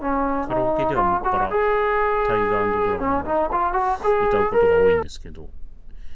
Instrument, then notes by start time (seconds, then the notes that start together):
trombone
0.00 C#4
0.47 D#4
0.95 F4
1.24 F#4
1.50 G#4
2.99 C#4
3.25 D#4
3.52 F4
3.73 F#4
4.03 G#4
4.53 A#4